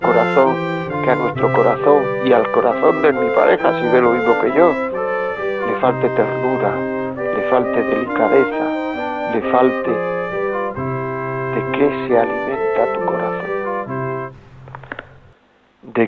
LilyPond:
<<
  \new Staff \with { instrumentName = "trumpet" } { \time 4/4 \tempo 4 = 134 f''4 g''4 f''4 e''4 | d''2 e''4 f''4 | g''4 f''4 e''4 d''4~ | d''4 c''2. |
d''4 dis''4 f''4 g''4~ | g''4 dis''4 d''2 | c''2. d''4 | e''4 d''2 c''4 | }
  \new Staff \with { instrumentName = "horn" } { \time 4/4 c''2~ c''8 b'8 c''4 | b'2 c''8 b'8 c''4 | b'4 a'4 g'8 c''4. | b'4 g'2. |
d''4. c''8 ais'4. c''8 | d''4 c''2 b'4 | g'1 | c''2 b'4 g'4 | }
  \new Staff \with { instrumentName = "trombone" } { \time 4/4 a'4 g'4 f'4 g'4~ | g'2. c'8 d'8 | e'8 d'8 c'8 d'8 e'4 a'4 | g'8 f'8 dis'2. |
g'2 f'4 dis'4 | d'4 g'4 gis'4 g'8 f'8 | e'2. d'4 | a'2 g'8 f'8 e'4 | }
  \new Staff \with { instrumentName = "tuba" } { \time 4/4 f4 e4 d4 c4 | g2 c'4 a4 | e4 a8 b8 c'4 fis4 | g4 c2 c'4 |
b4 c'4 d'4 dis'4 | b4 c'4 f4 g4 | c2 c'4 b4 | a8 g8 f4 g4 c4 | }
>>